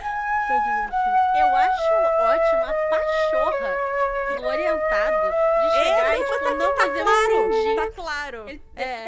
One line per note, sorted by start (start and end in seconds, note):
0.00 0.88 G#5
0.89 1.77 F#5
1.77 2.65 E5
2.66 3.51 D#5
3.51 4.40 C#5
4.41 5.29 D#5
5.29 6.17 E5
6.18 7.04 C#5
7.04 7.93 A4